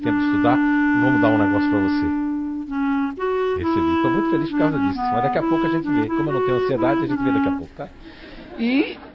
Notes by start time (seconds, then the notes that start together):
0.00 D4
2.67 C#4
3.17 F#4
3.60 E4
4.49 D4
4.70 C#4
4.93 B3
5.37 E4
5.82 D4
6.06 E4
6.27 F#4
6.74 E4
7.06 D4
7.15 C#4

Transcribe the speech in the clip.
tempo de estudar, vamos dar um negócio para você. Recebi. Estou muito feliz por causa disso, mas daqui a pouco a gente vê. Como eu não tenho ansiedade, a gente vê daqui a pouco, tá? E